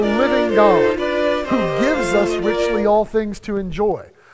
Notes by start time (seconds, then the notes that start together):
0.00 D4 F4 A#4 D5
0.49 D#4 A4 C5
0.97 D4 B4 D5
1.43 C4 G4 C5 D#5
1.69 A#3
1.92 A3 F4 F5
2.29 D#5
2.41 A#3 A#4 D5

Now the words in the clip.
living God, who gives us richly all things to enjoy.